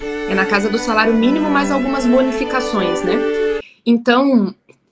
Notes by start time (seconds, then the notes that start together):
0.00 D4 A4 F#5
0.32 C#4
0.60 B3 B4
0.93 A3
1.19 G3 E5
1.82 A3 C4 A4
2.39 B3 D4 D5
2.73 G4
3.03 D4 A4
3.35 F#4
3.47 G#4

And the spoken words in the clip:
É na casa do salário mínimo, mais algumas bonificações, né? Então,